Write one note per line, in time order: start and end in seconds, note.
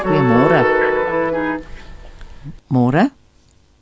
0.00 0.29 F#3
0.00 1.03 F#4
0.00 1.32 A4
0.00 0.54 C#5
0.32 0.55 E3
0.55 1.07 D#3
0.55 1.58 B4
1.07 1.59 E3
1.07 1.31 E4
1.31 1.57 D#4
1.31 1.58 G#4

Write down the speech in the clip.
Goeiemôre. Môre.